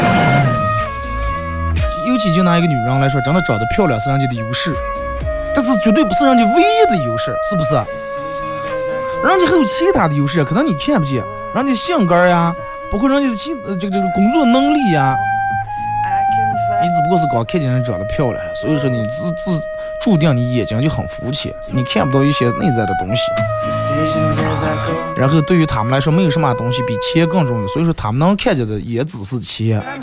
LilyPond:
\new Staff \with { instrumentName = "flute" } { \time 4/4 \tempo 4 = 69 f''8 dis''8 cis''4 dis''4 f''4~ | f''4 cis''4 dis''4 f''4 | dis''4 cis''4 c''4. cis''8~ | cis''1 |
f''4 g''4 gis''8 g''8 f''4 | dis''1~ | dis''4 cis''4 fis''8 e''8 dis''4 | cis''2 b'2 | }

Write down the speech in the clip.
尤其就拿一个女人来说，真的长得漂亮是人家的优势，但是绝对不是人家唯一的优势，是不是？人家还有其他的优势，可能你看不见，人家性格呀，包括人家的其这个这个工作能力呀。你只不过是刚看见人长得漂亮了，所以说你自自注定你眼睛就很肤浅，你看不到一些内在的东西。然后对于他们来说，没有什么东西比钱更重要，所以说他们能看见的也只是钱，